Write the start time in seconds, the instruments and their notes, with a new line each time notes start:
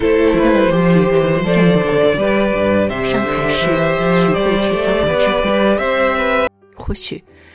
0.00 cello A3, viola E4, violin A4 C5
0.38 violin B4
0.70 cello F3, viola G4, violin C5
1.09 cello E3
1.44 cello F3, viola A4, violin D5
1.82 cello D3
2.16 cello G3, viola G4, violin B4
2.54 cello G2
2.89 cello C3, violin C5 E5
3.23 cello D3
3.60 cello E3
3.99 cello F3
4.33 cello G3, violin D5
4.71 cello A3
5.06 cello B3, violin B4
5.42 cello G3
5.78 cello C4, violin C5 E5
6.17 violin B4